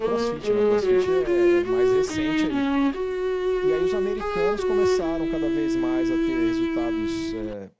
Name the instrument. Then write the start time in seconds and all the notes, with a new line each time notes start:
viola
0.00 A#3
0.43 G#3
0.82 F#3
1.02 F#4
1.26 F4
1.65 F#4
2.09 D#4
2.49 C#4
2.94 F#4
4.19 G#4
4.58 F#4
5.01 E4